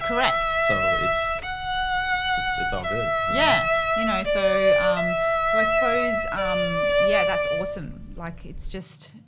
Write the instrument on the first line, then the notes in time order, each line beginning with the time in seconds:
violin
0.00 E5
1.42 F#5
2.83 E5
4.25 D5
4.95 E5
6.36 D5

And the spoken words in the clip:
Correct. So it's it's it's all good. you know? Yeah, you know, so um, so I suppose um, yeah, that's awesome. Like it's just